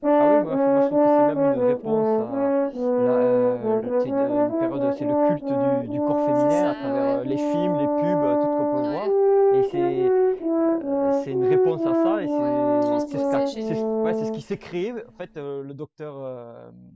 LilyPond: \new Staff \with { instrumentName = "horn" } { \time 4/4 \tempo 4 = 133 d'4 cis'4 d'4 cis'8 b8 | a4 cis'4 b2 | a8 b8 cis'8 d'8 e'8 cis'8 d'4 | cis'4 d'2 cis'4 |
d'1 | g'4. f'8 fis'4 e'4 | cis'4 fis'4 e'4 d'4~ | d'4 cis'4 a2 | }